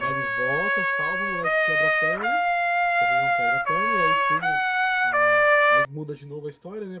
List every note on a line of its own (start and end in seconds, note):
0.00 1.43 C#5
1.43 2.16 D#5
2.23 3.66 F5
3.66 4.39 C#5
4.41 5.12 F#5
5.12 5.85 D5